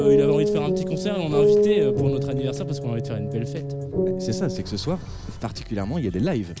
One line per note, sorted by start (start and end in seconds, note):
0.00 0.64 G#3
0.64 1.30 F#3
1.30 1.96 G#3
1.97 3.92 C#3
3.95 4.60 F#3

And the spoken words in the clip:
avait envie de faire un petit concert et on a invité euh, pour notre anniversaire parce qu'on a envie de faire une belle fête. Bah, c'est ça, c'est que ce soir, particulièrement, il y a des lives.